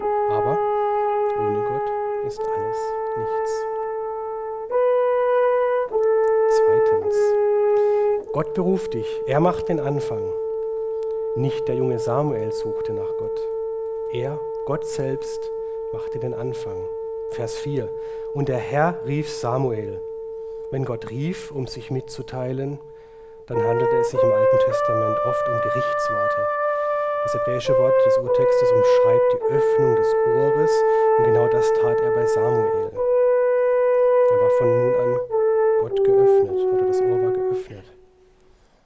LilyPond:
\new Staff \with { instrumentName = "horn" } { \time 4/4 \tempo 4 = 51 gis'2 a'2 | b'4 a'4 gis'4 a'4~ | a'1~ | a'1~ |
a'1 | ais'8 c''8 d''2~ d''8 c''8 | b'4 a'2. | b'2 a'8 g'8 fis'4 | }